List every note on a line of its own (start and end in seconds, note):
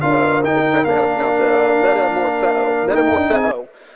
0.00 0.43 D4
0.00 0.42 F4
0.00 3.31 A#4
0.00 0.41 F5
0.43 0.84 D#4
0.43 0.86 D#4
0.43 0.84 G5
0.84 2.90 A#3
0.84 2.89 D4
0.84 2.91 F5
2.89 3.51 D#4
2.89 3.11 D#4
2.89 3.34 G5
3.14 3.31 D4
3.31 3.51 C4
3.31 3.51 G#4
3.31 3.51 G#5